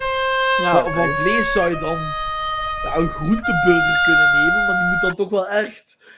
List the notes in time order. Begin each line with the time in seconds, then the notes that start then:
0.00 C5
0.85 C#5
1.71 D#5
3.42 F5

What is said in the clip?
ja, van, vlees zou je dan ja, een groenteburger kunnen nemen, maar die moet dan toch wel echt